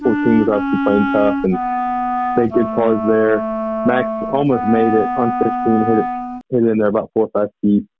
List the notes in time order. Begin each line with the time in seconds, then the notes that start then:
0.00 D4
0.47 C#4
1.49 B3
2.49 A3
4.46 B3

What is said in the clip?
fourteen was obviously playing tough and made good pars there. Max almost made it on 15, hit it hit it in there about four or five feet.